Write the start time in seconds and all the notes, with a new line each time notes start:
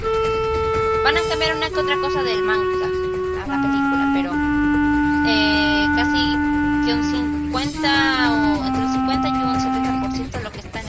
0.02 A4
1.69 F#4
3.45 C#4
4.27 D4
7.71 D#4
8.14 D4
8.57 C4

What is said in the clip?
Van a cambiar una que otra cosa del manga a la película, pero eh, casi que un 50 o entre un 50 y un 70% de lo que está en